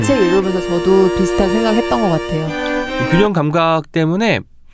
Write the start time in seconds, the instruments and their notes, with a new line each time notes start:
0.00 cello C4, viola D#4, violin C5 A5
0.41 cello A#3, viola F4, violin D5 A#5
2.44 cello B3, viola D4, violin G5
2.86 cello C4, viola D#4, violin C5
3.07 violin A#4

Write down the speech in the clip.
이책 읽으면서 저도 비슷한 생각했던 것 같아요. 그 균형 감각 때문에